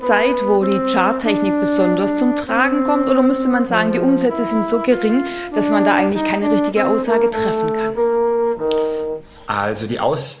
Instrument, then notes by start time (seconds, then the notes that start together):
bassoon
0.00 B3
0.60 C4
1.23 D4
2.46 C4
3.68 F3
4.28 E4
4.90 F4
5.51 D4
6.14 D#4
6.41 D4
6.75 C4
7.05 A#3
7.31 A3
7.94 A#3
8.58 D#3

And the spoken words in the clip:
Zeit, wo die Charttechnik besonders zum Tragen kommt? Oder müsste man sagen, die Umsätze sind so gering, dass man da eigentlich keine richtige Aussage treffen kann? Also die, Aus,